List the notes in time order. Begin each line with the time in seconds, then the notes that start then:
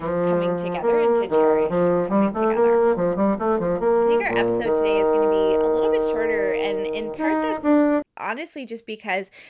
0.00 F3
0.81 A#3
1.29 D#3
1.69 F3
2.09 G3
2.34 A3
2.55 A#3
2.96 F3
3.15 G3
3.38 A3
3.59 F3
3.79 A#3
4.27 A#2
4.63 D#3
7.18 D#4
7.62 D4